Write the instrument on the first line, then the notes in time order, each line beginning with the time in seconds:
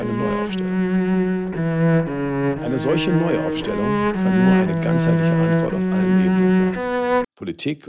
cello
0.00 G#3
0.48 F#3
1.55 E3
2.06 C#3
2.56 D#3
3.66 G#3
4.14 F#3
4.65 E3
5.70 F#3
6.74 B3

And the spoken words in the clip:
eine Neuaufstellung. Eine solche Neuaufstellung kann nur eine ganzheitliche Antwort auf allen Ebenen sein. Politik,